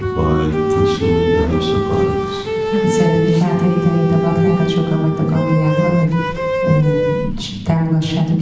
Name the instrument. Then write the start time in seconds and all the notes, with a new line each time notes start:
violin
0.00 F#4
0.52 G4
1.00 A4
1.49 G4
2.45 A4
3.44 G4
5.34 C5
6.10 B4
6.34 C5
6.82 B4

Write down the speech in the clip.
by consuming ahimsa products. Itt szeretnék bátorítani itt a baktákat, sokan vagytok Angliából, hogy támogassátok